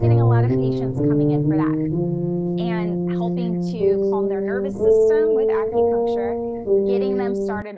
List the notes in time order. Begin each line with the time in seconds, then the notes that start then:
0.00 A#2
0.48 C3
0.96 D3
1.44 D#3
1.91 F3
3.79 G3
4.77 A3
5.71 A#3
6.65 G3